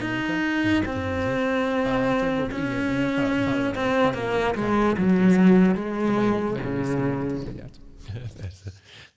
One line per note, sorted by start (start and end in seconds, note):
0.00 0.82 D#4
0.85 2.49 C4
2.51 3.74 C#4
3.74 4.13 C4
4.13 4.54 A#3
4.55 4.96 G#3
4.97 5.75 F#3
5.75 6.57 G#3
6.62 7.45 C#3